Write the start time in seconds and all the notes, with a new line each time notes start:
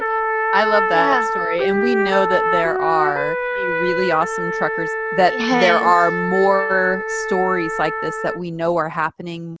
0.00 A4
1.58 G4
2.11 A4
2.64 F#4
3.14 B4
4.21 A4